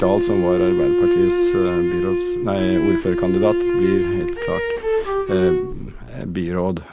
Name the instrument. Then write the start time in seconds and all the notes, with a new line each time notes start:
viola
0.00 F4
2.57 E4
3.04 F4
4.36 A#4
4.82 A4
5.05 G4
5.27 F#4